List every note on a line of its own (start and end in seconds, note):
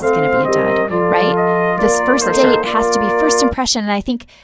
0.00 0.44 A3
0.00 0.88 C4
0.00 0.46 C5
0.00 0.44 F5
0.44 0.89 G3
0.44 0.90 A#4
0.44 0.88 D#5
0.89 1.77 F3
0.89 2.21 F4
0.89 1.78 A4
0.89 1.34 D5
1.36 1.78 D#5
1.78 3.53 A#3
1.78 2.22 A#4
1.78 2.20 D5
2.20 2.64 D#4
2.20 2.67 A4
2.20 2.64 C5
2.64 3.53 F4
2.64 3.53 A#4
2.64 3.53 D5